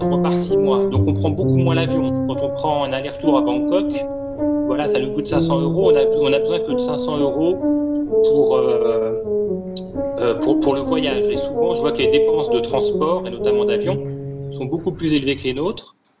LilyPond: \new Staff \with { instrumentName = "tuba" } { \time 4/4 \tempo 4 = 130 f4 g4 g,4 c4 | c'4 cis'2 d'4~ | d'8 cis'4 d'4 gis4 e8~ | e8 a2 b4 cis'8~ |
cis'8 d'4 a2~ a8 | gis8 fis4 cis'4 dis'8 cis'8 c'8 | gis8 cis'8 ais4 a4 ais8 gis8 | fis4 gis4 cis2 | }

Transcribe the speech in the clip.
on repart 6 mois. Donc on prend beaucoup moins l'avion. Quand on prend un aller-retour à Bangkok, voilà, ça nous coûte 500 euros. On a, besoin que de 500 euros euh, euh, pour, le voyage. Et souvent, je vois que les dépenses de transport, et notamment d'avion, sont beaucoup plus élevées que les nôtres.